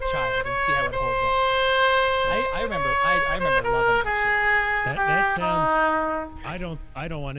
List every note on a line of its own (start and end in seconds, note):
0.00 0.44 C5
0.44 0.89 C#5
0.91 2.70 C5
2.70 3.38 C#5
3.39 3.62 C5
3.63 4.04 A#4
4.04 4.94 G#4
4.95 5.39 G4
5.39 6.29 D#4